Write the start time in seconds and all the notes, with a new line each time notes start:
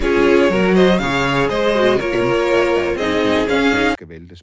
0.00 C#4 F4 G#4 C#5
0.49 F#3 F#4 A#4
0.74 C5 D#5
0.98 C#3 G#4 C#5 F5
1.49 G#3 C5 D#5
1.74 F#4
1.97 A#3 F4 A#4 C#5
2.95 C4 D#4 G#4 D#5
3.47 C#4 F5
3.72 D#4